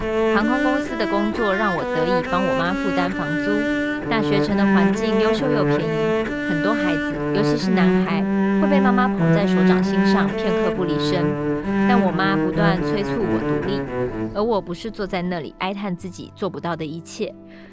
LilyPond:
\new Staff \with { instrumentName = "cello" } { \time 4/4 \tempo 4 = 134 a4 d'4 e'4 f'4 | b4 c'4 cis'4 d'4~ | d'4 d4 g4 a4 | d4 a4 d'2 |
d4 fis4 g2~ | g8 e8 fis4 g4 a4 | d2 g4 dis4 | e8 d8 cis8 a,8 d8 cis8 b,8 a,8 | }